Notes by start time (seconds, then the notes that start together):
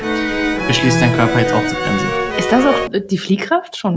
0.00 A3 D#4 B4 F#5
0.29 G#3
0.58 F#3 E4 G#5
0.85 E3
1.14 B3 F#5
1.44 D#4
1.72 F#4 C#5
2.03 A#3
2.28 G#3 B4 D#5
2.58 A#3 C#5